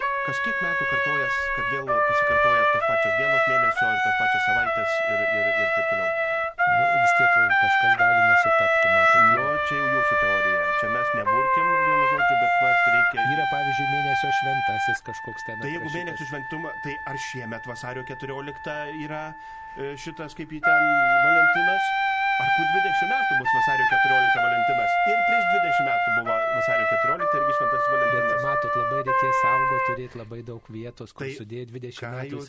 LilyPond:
\new Staff \with { instrumentName = "trumpet" } { \time 4/4 \tempo 4 = 64 cis''2 d''4 e''4 | fis''4 e''2 f''4 | g''8 f''8 e''4 d''2 | c''4 f''4 g''2 |
a''1~ | a''2 f''4 g''4~ | g''4 a''8 g''8 f''2 | e''4 d''2 c''4 | }